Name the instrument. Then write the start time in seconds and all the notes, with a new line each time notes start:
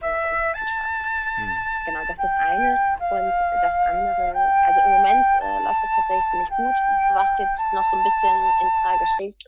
flute
0.01 E5
0.53 A5
2.17 G5
2.99 F5
4.33 G5
5.40 A5
6.49 G5
7.57 A5